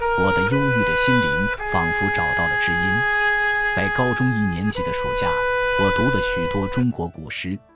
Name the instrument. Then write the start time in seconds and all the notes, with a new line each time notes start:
oboe
0.00 A#4
0.51 B4
1.58 G#4
4.75 B4